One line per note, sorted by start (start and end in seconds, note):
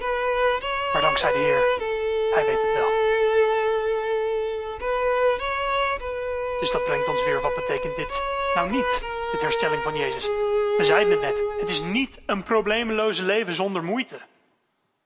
0.00 0.60 B4
0.61 1.20 C#5
1.20 1.78 B4
1.78 4.78 A4
4.80 5.39 B4
5.39 5.99 C#5
5.99 8.09 B4
8.09 8.69 C#5
8.70 9.00 B4
9.01 10.20 A#4
10.20 12.00 G#4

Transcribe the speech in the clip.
Maar dankzij de Heer, Hij weet het wel. Dus dat brengt ons weer, wat betekent dit nou niet, dit herstelling van Jezus? We zeiden het net, het is niet een probleemloze leven zonder moeite.